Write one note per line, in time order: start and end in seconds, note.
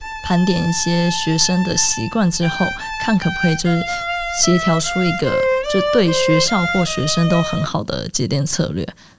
0.01 2.41 A5
2.41 2.78 G5
2.78 3.18 A5
3.20 3.60 G5
3.64 4.42 F5
4.42 4.82 E5
4.82 5.23 F5
5.23 5.63 C5
5.63 6.03 D5
6.07 6.47 C5
6.47 6.85 F5
6.85 7.66 D#5